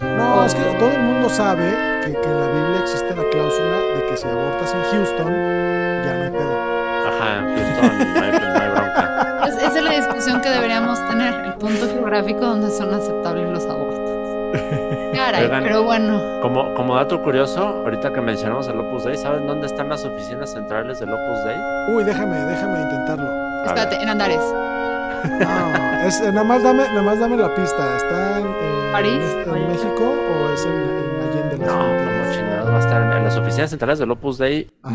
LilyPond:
<<
  \new Staff \with { instrumentName = "clarinet" } { \time 4/4 \tempo 4 = 57 c''2 cis''4 dis''4 | cis''4 c''4 cis''4 dis''4 | f''4 fis''4 f''4 dis''4~ | dis''1~ |
dis''1 | f''4 fis''4 f''4~ f''16 fis''8. | gis''2 f''4 dis''4 | cis''2 c''4 ais'4 | }
  \new Staff \with { instrumentName = "oboe" } { \time 4/4 g'4. a'8 ais'4 c''4 | ais'4 a'4 ais'4 gis'4~ | gis'4 fis'4 cis''4 gis'4~ | gis'1~ |
gis'1~ | gis'2. ais'4 | gis'4 c''4 cis''4 c''4 | ais'2 a'4 f'4 | }
  \new Staff \with { instrumentName = "horn" } { \time 4/4 dis'2 f'4 fis'4 | f'2. dis'4 | cis'8 c'8 cis'2 c'4~ | c'1~ |
c'1 | cis'4 dis'4 cis'2 | dis'4 gis'2~ gis'8 fis'8 | f'4 fis'8 dis'8 c'8 cis'16 dis'16 cis'4 | }
  \new Staff \with { instrumentName = "tuba" } { \time 4/4 c4 c'4 ais4 a4 | ais4 f4 ais4 c'4 | cis'4 ais4 fis4 gis4~ | gis1~ |
gis1 | cis'4 c'4 cis'4 ais4 | c'4 gis4 cis'4 gis4 | ais4 dis4 f4 ais,4 | }
>>